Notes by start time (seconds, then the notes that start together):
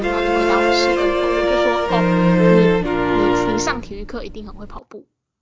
0.00 A3 F4 C5 F5
0.96 A#3 D5
1.43 A#4
1.88 F3 D#4 C5
2.38 A4
2.81 A#2 D4 F4 A#4